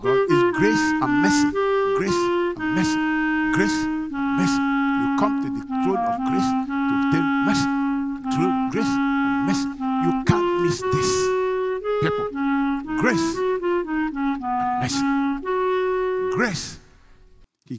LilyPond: \new Staff \with { instrumentName = "clarinet" } { \time 4/4 \tempo 4 = 117 g'8 f'8 dis'4 d'4 g'4 | f'4 dis'2. | cis'2. c'8 ais8 | c'4 cis'2. |
c'4 cis'2 c'4 | f'4 fis'2 gis'4 | cis'4 dis'8 e'8 fis'8 f'8 dis'8 cis'8 | b4 cis'4 fis'2 | }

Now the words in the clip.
God is grace and mercy. Grace and mercy. Grace and mercy. You come to the throne of grace to obtain mercy. Grace and mercy. You can't miss this. People, grace and mercy. Grace, He